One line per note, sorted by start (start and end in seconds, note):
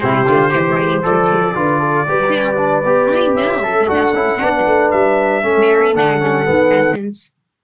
0.00 0.26 C3
0.00 0.26 E4
0.00 0.50 G4
0.00 1.02 C5
0.26 0.52 D3
0.26 0.50 F4
0.50 1.04 E3
0.50 1.01 G4
0.50 1.53 C5
1.02 1.55 F3
1.02 1.54 A4
1.02 3.35 D5
1.54 2.07 D3
1.54 2.06 F4
1.54 1.79 B4
1.79 2.05 A4
2.07 2.84 G3
2.07 2.56 G4
2.07 3.62 B4
2.56 2.82 D4
2.84 3.34 B3
2.84 3.62 G4
3.34 3.86 C#4
3.34 3.87 E5
3.62 4.40 A4
3.62 3.87 A4
3.87 4.14 D4
3.87 4.13 F#4
3.87 4.90 F#5
4.14 4.40 C#4
4.14 4.39 E4
4.39 4.66 B3
4.39 5.41 D4
4.39 5.44 B4
4.66 4.92 A3
4.90 5.43 G3
4.90 5.94 E5
5.41 5.94 A3
5.41 5.93 C#4
5.41 6.95 A4
5.94 6.46 D3
5.94 6.19 D4
5.94 6.95 F#5
6.19 6.44 C#4
6.44 6.95 D#3
6.44 6.95 B3